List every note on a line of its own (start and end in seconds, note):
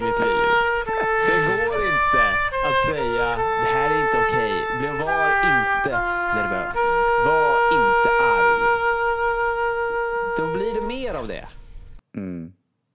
0.00 0.85 A#4
0.86 1.70 A4
1.71 2.51 D5
2.51 2.93 C5
2.96 3.36 A#4
3.36 5.05 A4
5.05 5.90 G4
5.91 6.74 F4
6.74 10.96 A#4